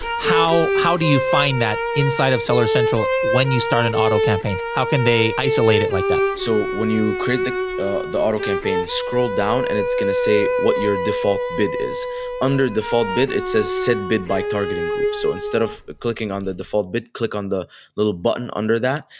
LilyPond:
\new Staff \with { instrumentName = "violin" } { \time 4/4 \tempo 4 = 122 ais'8 a'8 g'4 c''4 ais'4~ | ais'4 a'4 c''4 ais'4 | a'4 ais'2 a'4 | g'4 fis'2.~ |
fis'4 g'8 a'8 b'2~ | b'1~ | b'2 ais'4 fis'4~ | fis'4 gis'2. | }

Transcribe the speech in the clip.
how how do you find that inside of Seller Central when you start an auto campaign? How can they isolate it like that? So when you create the uh, the auto campaign, scroll down and it's going to say what your default bid is. Under default bid, it says set bid by targeting group. So instead of clicking on the default bid, click on the little button under that